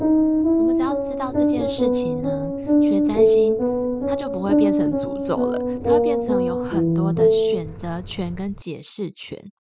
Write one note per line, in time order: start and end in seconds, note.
0.00 0.44 D#4
0.44 0.88 E4
0.88 1.32 C#4
1.34 1.57 D4
1.58 1.78 C#4
1.78 2.22 B3
2.22 2.66 C#4
2.66 3.11 D4
3.15 3.59 A3
3.59 4.00 B3
4.00 4.45 C#4
4.48 4.91 D4
4.91 5.35 C#4
5.35 5.80 B3
5.84 6.27 A#3
6.27 6.71 B3
6.71 7.16 E3
7.16 7.61 A3